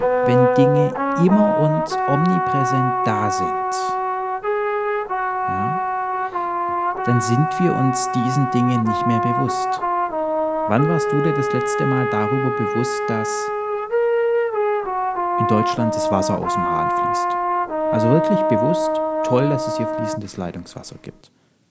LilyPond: \new Staff \with { instrumentName = "trombone" } { \time 4/4 \tempo 4 = 95 b4. cis'8 dis'4 fis'4~ | fis'2. gis'4 | fis'2 f'4 fis'4~ | fis'2 f'4 fis'8 f'8 |
dis'4 gis'2.~ | gis'2 ais'4 gis'8 fis'8 | f'4 dis'4 f'2 | dis'1 | }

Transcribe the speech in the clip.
wenn Dinge immer und omnipräsent da sind, ja, dann sind wir uns diesen Dingen nicht mehr bewusst. Wann warst du dir das letzte Mal darüber bewusst, dass in Deutschland das Wasser aus dem Hahn fließt? Also wirklich bewusst, toll, dass es hier fließendes Leitungswasser gibt.